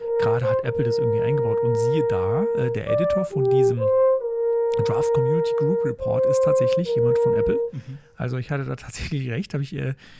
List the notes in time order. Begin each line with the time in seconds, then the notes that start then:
0.00 A#4
0.41 C5
0.65 A#4
2.85 D5
3.31 G4
3.77 C5
4.20 A#4
5.99 C5
6.85 A#4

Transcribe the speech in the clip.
gerade hat Apple das irgendwie eingebaut. Und siehe da, äh, der Editor von diesem Draft Community Group Report ist tatsächlich jemand von Apple. Mhm. Also ich hatte da tatsächlich recht, habe ich äh,